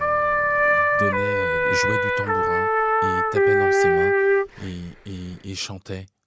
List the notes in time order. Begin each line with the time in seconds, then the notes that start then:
0.00 D5
1.12 B4
2.27 A4
3.35 G4